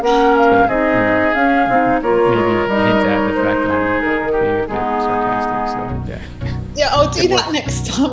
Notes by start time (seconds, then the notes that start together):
0.00 A#3 C#4 A#4 F#5
0.36 F5
0.67 C4 D#4 G#4 D#5
1.33 C#4 F5
1.68 C4 D#4
2.01 A#3 F4 A#4 C#5
2.33 G#3
2.67 G3 D#4 D#5
3.00 C#5
3.34 G#3 C5
3.69 G#4
4.00 D#3 A#4
4.32 G4
4.67 G#3 B3 D#4 G#4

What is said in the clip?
to you know maybe hint at the fact that i'm being a bit sarcastic so yeah. Yeah i'll do that next time.